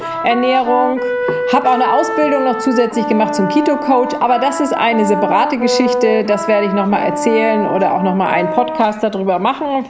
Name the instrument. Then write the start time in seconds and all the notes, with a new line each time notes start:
trombone
0.00 E4
0.29 F#4
0.63 D4
0.96 B4
1.64 A4
2.92 D4
4.27 E4
4.89 D4
5.58 B3
6.25 E4
6.89 D4
8.22 D#4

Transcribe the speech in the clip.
Ernährung, habe auch eine Ausbildung noch zusätzlich gemacht zum Keto Coach, aber das ist eine separate Geschichte, das werde ich noch mal erzählen oder auch noch mal einen Podcast darüber machen,